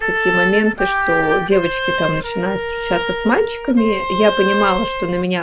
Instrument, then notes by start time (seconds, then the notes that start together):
oboe
0.00 A4
0.77 G4
1.50 C5
2.23 A#4
3.76 C5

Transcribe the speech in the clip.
такие моменты, что девочки там начинают встречаться с мальчиками. Я понимала, что на меня